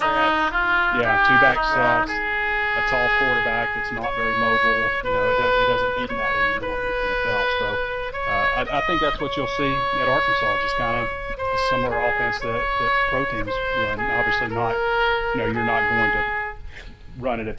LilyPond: \new Staff \with { instrumentName = "oboe" } { \time 4/4 \tempo 4 = 116 dis'4 f'4 g'4 dis'4 | gis'2.~ gis'8. cis''16~ | cis''4.~ cis''16 b'2 cis''16~ | cis''8. b'2. cis''16~ |
cis''8. dis''4 cis''2~ cis''16~ | cis''2 c''4 gis'4 | cis''2 c''4 gis'4 | ais'2 gis'2 | }